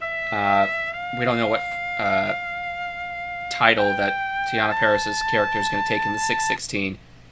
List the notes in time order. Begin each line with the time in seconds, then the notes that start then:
0.00 E5
0.93 F5
3.77 G5
4.70 A5